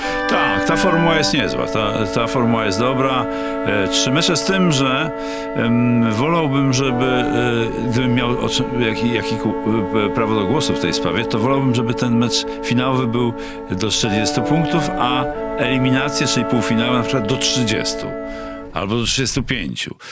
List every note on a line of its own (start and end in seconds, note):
0.00 0.67 B3
0.00 1.35 D4
0.00 0.68 D5
0.00 1.33 G5
0.68 1.34 G3
0.68 1.35 B4
1.34 6.84 A3
1.34 6.82 C#4
1.34 18.68 A4
1.34 6.85 E5
6.82 7.17 E3
6.82 7.49 D4
6.82 7.52 F#5
7.18 7.51 D3
7.51 14.00 A3
7.51 14.01 C#4
7.51 14.01 E5
14.00 14.32 D3
14.00 15.36 D4
14.00 15.34 F#5
14.32 14.65 E3
14.70 15.03 F#3
15.03 15.34 D3
15.34 18.67 A3
15.34 18.69 C#4
15.34 18.67 E5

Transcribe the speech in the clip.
Tak, ta formuła jest niezła. Ta, ta formuła jest dobra. E, trzy mecze z tym, że wolałbym, żeby gdybym miał jaki, jaki, prawo do głosu w tej sprawie, to wolałbym, żeby ten mecz finałowy był do 40 punktów, a eliminacje, czyli półfinały na przykład do 30 albo do 35,